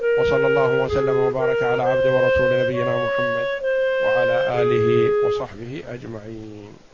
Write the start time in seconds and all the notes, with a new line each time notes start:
0.00 A#4
0.87 G#4
1.37 A#4
1.81 C5
2.72 C#5
3.61 C5
4.53 G#4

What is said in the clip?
وصلى الله وسلم وبارك على عبد ورسول نبينا محمد وعلى آله وصحبه أجمعين.